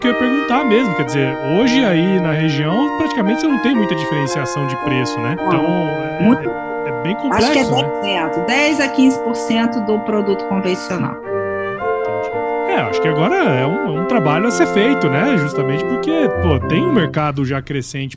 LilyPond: <<
  \new Staff \with { instrumentName = "trumpet" } { \time 4/4 \tempo 4 = 112 dis''4 f''4 g''2~ | g''4 ais''4 g''8 gis''8 ais''4 | gis''2 g''2 | f''1~ |
f''1~ | f''4 d''4 f''2~ | f''2 e''4 f''4~ | f''4 e''4 d''4 c''4 | }
  \new Staff \with { instrumentName = "horn" } { \time 4/4 ais'1~ | ais'2. c''4~ | c''4 ais'2.~ | ais'1~ |
ais'1~ | ais'2 c''4 ais'4 | a'4 g'2 a'4~ | a'4 g'4. f'8 e'4 | }
  \new Staff \with { instrumentName = "trombone" } { \time 4/4 g'4 f'4 dis'2~ | dis'4 f'4 dis'8 f'8 g'4 | f'2 dis'2 | d'1~ |
d'1~ | d'4 g'4 f'8 dis'8 d'4 | c'4 d'4 c'2~ | c'2 b4 g4 | }
  \new Staff \with { instrumentName = "tuba" } { \time 4/4 dis'4 d'4 dis'4 dis4 | dis'4 d'4 dis'4 e'4 | f'4 d'4 dis'4 dis4 | ais1~ |
ais1~ | ais4 g4 a4 ais4 | a4 ais4 c'4 f4~ | f4 g8 f8 g8 f,8 c4 | }
>>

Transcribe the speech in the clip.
que eu ia perguntar mesmo. Quer dizer, hoje aí na região, praticamente você não tem muita diferenciação de preço, né? Não, então, é, muito... é, é, bem complexo, Acho que é 10%, né? 10 a 15% do produto convencional. Uhum, entendi. É, acho que agora é um, é um trabalho a ser feito, né? Justamente porque, pô, tem um mercado já crescente